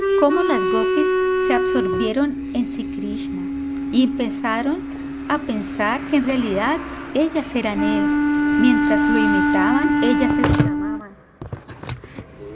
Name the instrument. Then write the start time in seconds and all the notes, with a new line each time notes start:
clarinet
0.00 G4
0.27 F#4
2.10 C#4
7.74 D4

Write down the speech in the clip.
cómo las gopis se absorbieron en Sri Krishna y empezaron a pensar que en realidad ellas eran él. Mientras lo imitaban, ellas exclamaban,